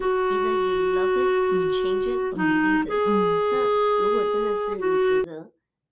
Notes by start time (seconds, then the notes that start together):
0.00 F#4
2.35 D#4
2.87 G#4
4.78 F#4